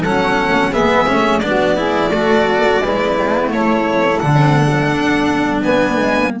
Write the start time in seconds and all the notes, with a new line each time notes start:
0.00 F#3 C#4 A4 F#5
0.69 G#3 B3 G#4 E5
1.06 A3 C#4
1.39 B3 D4 F#4 D5
1.76 E4 G#4
2.09 A3 F#4 A4
2.81 G#3 E4 B4
3.47 A3 A4 C#5
4.19 D3 D4 F#5
4.92 D4
5.61 B3 B4 G#5